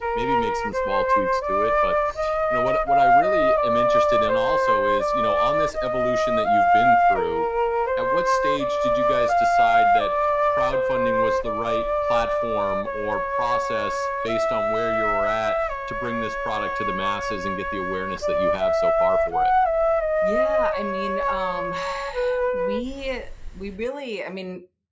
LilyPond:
\new Staff \with { instrumentName = "flute" } { \time 4/4 \tempo 4 = 84 ais'4 c''4 d''4 dis''4 | f''8 dis''8 d''4 c''4 d''4 | dis''4 f''4 ais'4 c''4 | d''4 f''4 d''4 c''4 |
d''2 cis''2 | e''2 cis''2~ | cis''4. d''8 e''4 fis''8 e''8 | dis''4 cis''2 b'4 | }